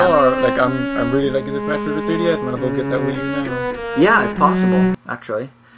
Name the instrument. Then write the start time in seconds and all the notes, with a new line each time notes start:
cello
0.00 C4
0.60 C#4
1.23 G#3
2.56 C#3
3.14 C#4
3.47 B3
3.74 A#3
4.06 G#3
4.36 F#3